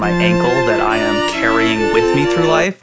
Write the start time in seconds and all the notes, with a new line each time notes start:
0.00 F3 F4 C5 A5
0.47 F4
0.67 E4
0.89 D4 D5 A#5
1.32 C#4 E4 E5 A5
1.76 D4 F4 A4
1.99 C4
2.21 A#3 D5
2.45 A3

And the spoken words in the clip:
my ankle that I am carrying with me through life